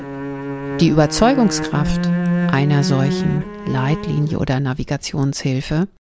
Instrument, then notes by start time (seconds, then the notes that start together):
cello
0.00 C#3
0.86 D#3
1.73 F3
2.55 F#3
3.42 G#3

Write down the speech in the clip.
Die Überzeugungskraft einer solchen Leitlinie oder Navigationshilfe